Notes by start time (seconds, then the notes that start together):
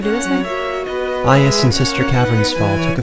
0.00 A#3 C#4 C#5 F#5
0.24 F#3
0.43 A#3 F#4 E5
0.84 B3 B4 D#5
1.29 G#3 G#4 E5
1.69 A#3 C#4 C#5 F#5
2.13 B3 D#4 B4
2.54 E3 E4 G#5
2.76 C#5